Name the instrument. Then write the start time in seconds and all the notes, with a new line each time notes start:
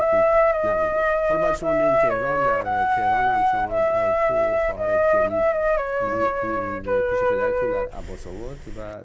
flute
0.00 E5
0.52 D#5
1.62 E5
2.09 C#5
2.63 F#5
3.68 E5
4.76 D#5
5.29 E5
5.53 D#5
5.77 C#5
6.85 B4